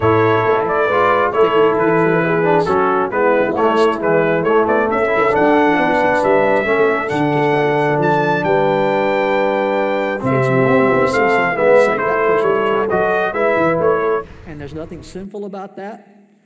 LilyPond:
<<
  \new Staff \with { instrumentName = "trumpet" } { \time 4/4 \tempo 4 = 135 cis''4. d''4. cis''4 | b'2 a'4 b'4 | cis''4 b'4 cis''8 d''8 e''4 | fis''2 e''2 |
fis''2 a''4 g''4~ | g''2. e''4~ | e''4 f''4 e''4 c''4 | cis''4 dis''4 e''4 cis''4 | }
  \new Staff \with { instrumentName = "horn" } { \time 4/4 a'2 b'4 a'4~ | a'4 gis'4 fis'4 e'4~ | e'2. a'4~ | a'4 b'2 a'4~ |
a'2. b'4~ | b'2. g'4~ | g'4 a'4 b'4 a'4~ | a'2 b'4. a'8 | }
  \new Staff \with { instrumentName = "trombone" } { \time 4/4 e'2 f'4 e'4~ | e'4. d'8 cis'4 b4 | a4 e4 a4. e'8 | d'2. cis'4 |
d'1~ | d'2. c'4~ | c'2 b4 e'4~ | e'4 fis'4 e'2 | }
  \new Staff \with { instrumentName = "tuba" } { \time 4/4 a,4 a4 gis4 a4 | e2 fis4 gis4 | a4 gis4 a8 b8 cis'4 | d'4 b4 g4 a4 |
d2 f4 g4~ | g2. c4 | c'8 b8 a4 gis4 a4 | g4 fis4 gis8 e8 a4 | }
>>